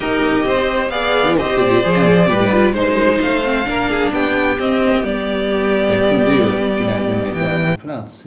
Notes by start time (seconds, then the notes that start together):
0.00 D#4 G4 A#4 D#5
0.44 C4 C5
0.89 B3 G#4 D5 F5
1.36 C4 G4 C5 D#5
1.59 D5
1.83 F3 G#4
2.27 G3 G4 B4
2.52 F4
2.72 G#3 D#4 C5
3.20 A3 F5
3.43 C4
3.64 A#3 D4 A#4
3.89 G#4
4.12 B3 G4 G5
4.59 C4 D#5
5.03 G3 B3 D5
7.33 E3 G5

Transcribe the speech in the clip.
problem med det. Jag åkte dit, äntligen har jag varit ut, utomlands efter alla år. Så jag kunde ju glädja mig där på plats